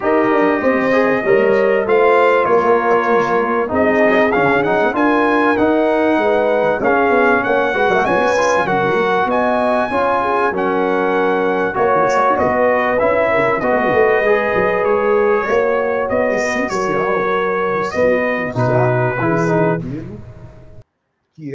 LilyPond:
<<
  \new Staff \with { instrumentName = "trumpet" } { \time 4/4 \tempo 4 = 97 dis''2. f''4 | cis''2 dis''4 f''8 fis''8 | gis''4 fis''2 f''4 | fis''4 gis''4 fis''4 gis''4~ |
gis''4 fis''2 cis''4 | dis''4 e''4 dis''2 | cis''2 dis''4 cis''4~ | cis''4 dis''4 b'2 | }
  \new Staff \with { instrumentName = "horn" } { \time 4/4 ais'4 c''4 cis''4 c''4 | ais'2 gis'2 | ais'2 b'4 gis'4 | cis''8 b'16 ais'16 b'4 ais'4 dis''4 |
cis''8 gis'8 ais'2 cis''4 | b'4. ais'8 b'2~ | b'4 cis''4. b'8 ais'4~ | ais'4 b'4 fis'4 gis'4 | }
  \new Staff \with { instrumentName = "trombone" } { \time 4/4 g'4. gis'8 ais'4 f'4~ | f'2 dis'4 cis'8 dis'8 | f'4 dis'2 cis'4~ | cis'8 fis'4 f'8 fis'2 |
f'4 cis'2 fis'4~ | fis'4 e'4 fis'4 gis'4~ | gis'4 fis'2.~ | fis'2 dis'4 e'8 dis'8 | }
  \new Staff \with { instrumentName = "tuba" } { \time 4/4 dis'8 d'8 c'4 g4 a4 | ais2 c'4 cis'4 | d'4 dis'4 gis4 cis'8 b8 | ais8 gis16 fis16 cis'4 fis4 b4 |
cis'4 fis2 ais4 | b4 cis'4 b8 a8 gis8 fis8 | gis4 ais4 b4 fis4~ | fis4 b4 b,4 e4 | }
>>